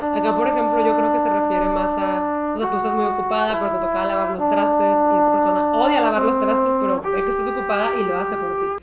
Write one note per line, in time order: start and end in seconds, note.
0.00 2.61 D4
2.61 3.49 F#4
3.51 4.38 E4
4.38 6.14 D4
6.14 7.02 C4
7.03 8.78 G4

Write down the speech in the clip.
Acá, por ejemplo, yo creo que se refiere más a. O sea, tú estás muy ocupada, pero te tocaba lavar los trastes y esta persona odia lavar los trastes, pero ve que estás ocupada y lo hace por ti.